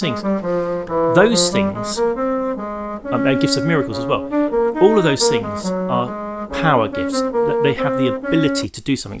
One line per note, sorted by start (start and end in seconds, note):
0.01 0.22 G#3
0.22 0.41 G3
0.41 0.84 F3
0.88 1.30 E3
1.30 1.51 F3
1.51 1.72 G3
1.73 1.95 G#3
1.95 2.15 A#3
2.15 2.56 C4
2.56 2.99 G#3
3.03 3.89 C#4
3.89 4.29 C#3
4.29 4.50 D4
4.50 4.72 A#3
4.74 5.17 D#4
5.19 5.41 A#3
5.41 5.62 G#3
5.62 6.04 F#3
6.04 6.47 G#3
6.48 6.91 C#3
6.91 7.11 C#4
7.11 7.31 C4
7.31 7.75 A#3
7.76 8.19 C4
8.22 8.65 C#4